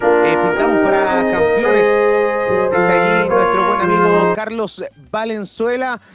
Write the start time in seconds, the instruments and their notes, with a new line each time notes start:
0.00 tuba A#3, trombone D4, horn F4, trumpet A#4
0.54 trombone D#4, tuba D#4, horn G4
0.82 tuba C#4
1.07 tuba C4, horn G#4, trumpet D#5
1.36 tuba A#3, horn A#4
1.62 tuba G#3, trombone G#4, horn C5
2.48 tuba F#3
2.71 tuba F3, trombone A4, trumpet F5
3.28 tuba A#3, trombone F4, trumpet C#5
3.53 horn A#4
3.81 tuba F3, horn G#4, trumpet C5
4.11 trombone D#4